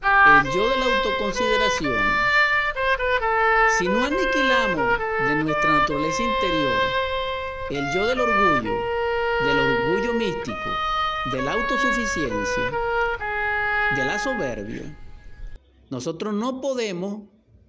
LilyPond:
\new Staff \with { instrumentName = "oboe" } { \time 4/4 \tempo 4 = 132 g'4 c''2 b'4 | d''2 c''8 b'8 a'4~ | a'8 b'8 c''4. ais'8 a'4 | d''4 c''2.~ |
c''4 f''4 d''4 ais'4~ | ais'2. dis''4~ | dis''4 cis''2 b'4 | ais'4 gis'2. | }